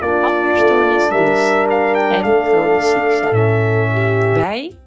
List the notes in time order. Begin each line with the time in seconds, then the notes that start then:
0.00 A#3 D4 F4 D5
0.57 A3
1.11 G3 A#4 E5
1.70 F5
1.94 G5
2.22 A3 A4 F5
3.31 A2 C#4 E5
3.92 G4